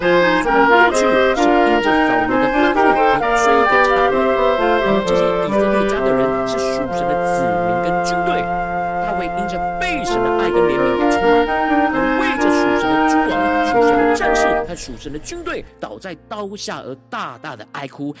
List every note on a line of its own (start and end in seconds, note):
0.00 0.43 F3
0.00 0.21 F4
0.00 0.44 C5
0.00 0.45 G#5
0.21 0.44 D#4
0.43 0.88 A#3
0.43 0.70 C#4
0.43 0.90 A#4
0.43 0.67 G5
0.70 0.92 F4
0.70 0.90 F5
0.90 1.35 C4
0.90 1.13 G#4
0.90 1.36 C5
0.90 1.35 D#5
1.13 1.36 G4
1.35 1.81 D4
1.35 1.82 F4
1.35 2.28 A#4
1.35 1.81 F5
1.82 2.51 D#4
1.82 2.27 D#4
1.82 2.29 G5
2.27 2.50 C4
2.27 2.75 C5
2.27 2.75 G#5
2.52 2.73 D4
2.52 2.74 F4
2.73 3.19 D#4
2.73 2.96 G4
2.73 2.94 A#4
2.73 3.19 G5
2.94 3.19 A4
2.94 3.17 C5
3.19 3.67 A#3
3.19 3.42 A#4
3.19 4.10 D5
3.19 3.64 F5
3.43 3.66 G#4
3.64 4.10 B3
3.64 4.57 G4
3.64 3.87 G5
3.89 4.12 F5
4.10 4.33 C4
4.10 5.47 C5
4.10 4.60 E5
4.36 4.57 B3
4.57 4.80 A3
4.57 4.80 F4
4.57 4.78 F5
4.78 5.03 G4
4.78 5.01 E5
4.85 5.04 G3
5.04 5.46 F3
5.04 5.50 A4
5.04 5.94 D5
5.46 5.92 G3
5.46 5.95 B4
5.54 6.85 G4
5.94 6.86 C3
5.94 10.52 C5
5.94 6.86 E5
6.85 10.08 F3
6.85 10.04 A4
6.85 10.52 F5
10.04 10.51 A3
10.04 11.19 F4
10.51 10.74 A#3
10.51 11.89 A#4
10.51 10.98 D5
10.76 10.96 C4
10.96 11.19 D4
10.96 11.45 F5
11.21 11.44 A#3
11.21 11.45 D4
11.45 12.37 D#4
11.45 11.68 D#4
11.45 11.91 G5
11.68 11.90 D4
11.91 12.36 C4
11.91 12.37 C5
11.91 12.81 G#5
12.36 12.82 D4
12.36 12.83 F4
12.36 13.28 A#4
12.81 13.28 D#4
12.81 13.75 D#4
12.81 13.27 G5
13.28 13.72 G#3
13.28 13.74 C5
13.28 14.20 F5
13.72 14.17 A#3
13.72 14.18 D4
13.72 13.97 A#4
13.97 14.19 G#4
14.18 14.67 D#3
14.18 14.64 A#3
14.18 14.64 G4
14.18 14.65 D#5